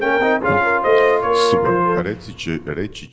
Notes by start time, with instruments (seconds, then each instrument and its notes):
0.00 tuba A#3, trombone C#4, horn A#4, trumpet G5
0.19 tuba C4, trombone D#4
0.41 tuba C#4, trombone F4, horn G#4, trumpet F5
0.63 horn A#4
0.82 tuba A3, horn C5, trumpet D#5
1.21 tuba A#3, horn A#4, trumpet C#5
1.65 tuba F3, trumpet C5
1.85 horn A4